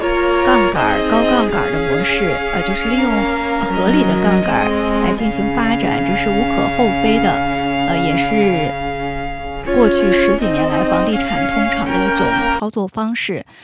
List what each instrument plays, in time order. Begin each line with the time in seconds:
0.00 cello A#3, viola F4, violin A#4 C#5
0.74 cello C4, viola D#4, violin G#4 D#5
1.50 cello C#4, viola C#4, violin F5
2.97 cello A#3, violin A#4
3.69 cello F#3, violin D#5
4.43 cello G#3, viola C4, violin G#4
5.18 cello C#3, viola C#4, violin F5
9.65 cello C#4, viola F4, violin C#5
10.38 cello C4, viola D#4, violin D#5
11.12 cello C#4, viola C#4, violin F5
11.85 cello A#3, violin A#4 G5